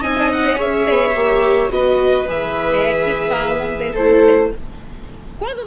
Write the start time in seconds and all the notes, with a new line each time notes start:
0.00 C4 D#4 D#5 G#5
0.31 F#5
0.55 C#4 G#4 C#5 E5
0.88 B3
1.15 A#3 G4
1.69 B3 F#4 B4 D#5
2.28 E3 G#4 E5
3.92 A3 E4 A4 C5